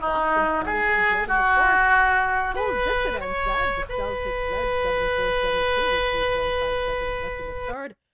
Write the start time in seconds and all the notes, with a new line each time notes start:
0.00 D#4
0.65 G#4
1.28 F#4
2.55 B4
3.20 C#5
3.89 B4